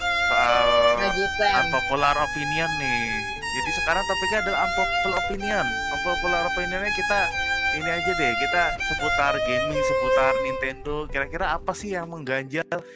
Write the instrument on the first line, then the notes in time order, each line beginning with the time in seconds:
violin
0.00 F5
0.47 D5
0.97 G5
1.97 G#5
3.41 A#5
3.65 G#5
3.90 A#5
4.36 F5
5.39 G5
6.84 G#5
7.31 G5
7.80 F5
8.79 G5
8.99 F5
9.24 D#5
9.72 C5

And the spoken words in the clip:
soal Najitan. unpopular opinion nih. Jadi sekarang topiknya adalah unpopular opinion. Unpopular opinionnya kita ini aja deh, kita seputar gaming, seputar Nintendo. Kira-kira apa sih yang mengganjal